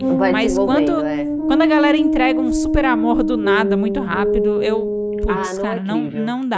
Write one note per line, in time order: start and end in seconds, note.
0.00 0.68 C4
0.70 1.38 D4
1.38 3.42 D#4
3.42 4.10 G3
4.12 5.48 G#3